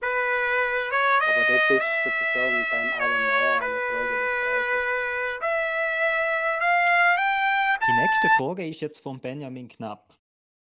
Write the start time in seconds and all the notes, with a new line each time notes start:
0.01 B4
0.91 C#5
1.20 D#5
1.79 E5
2.99 C#5
3.60 B4
5.41 E5
6.60 F5
7.17 G5
7.80 A5